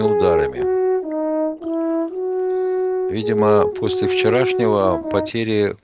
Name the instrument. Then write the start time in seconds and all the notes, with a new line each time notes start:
horn
0.00 G#4
0.56 F#4
1.02 D#4
1.60 E4
2.09 F#4
3.19 G#4
3.71 F#4
4.79 E4
5.02 D#4